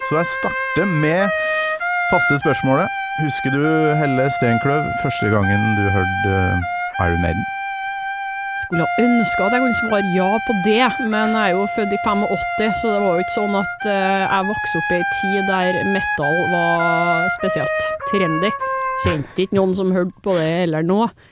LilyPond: \new Staff \with { instrumentName = "trumpet" } { \time 4/4 \tempo 4 = 100 c''2 dis''4 f''4 | g''2 f''2~ | f''4 g''2 f''8 g''8~ | g''2~ g''8 f''4.~ |
f''8 g''2 f''4.~ | f''2. g''4 | gis''4 g''4 gis''4 g''4 | f''4 dis''4 cis''4 c''4 | }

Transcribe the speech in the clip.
Så jeg starter med faste spørsmålet. Husker du Helle Steinkløv første gangen du hørte eh, Iron Maiden? Skulle ha ønska at jeg kunne svare ja på det, men jeg er jo født i 85, så det var jo ikke sånn at eh, jeg vokste opp i ei tid der metal var spesielt trendy. Kjente ikke noen som hørte på det heller nå.